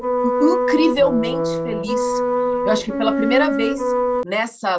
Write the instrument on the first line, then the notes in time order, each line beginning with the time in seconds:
bassoon
0.00 B3
0.98 E3
1.85 B3
2.87 C#4
3.76 B3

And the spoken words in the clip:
incrivelmente feliz. Eu acho que pela primeira vez nessa